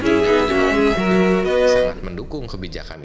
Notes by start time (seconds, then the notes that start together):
0.00 C#4 E4 G#4 E5
0.23 B3 D#4
0.46 A#3 C#4 F#4
0.70 G#3 G#4
0.94 F#3 F#4 A#4
1.43 B3 B4 D#5